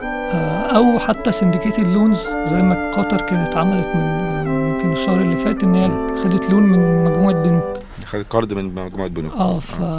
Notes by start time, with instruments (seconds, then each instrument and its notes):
0.00 tuba B3, trombone D4, horn B4, trumpet G5
1.12 tuba C#4, trombone E4, horn A4, trumpet E5
2.24 tuba D4, trombone D4, trumpet F5
3.34 tuba B3, horn G4, trumpet G5
4.44 tuba C4, trombone C4, trumpet E5
5.56 trombone A3, horn F#4, trumpet D5
6.66 tuba G3, trombone B3, horn G4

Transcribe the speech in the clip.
أو حتى سندكيتد لونز زي ما قطر كانت عملت من آه، يمكن الشهر اللي فات إن هي. خدت لون من مجموعة بنوك خد قرض من مجموعة بنوك آه ف...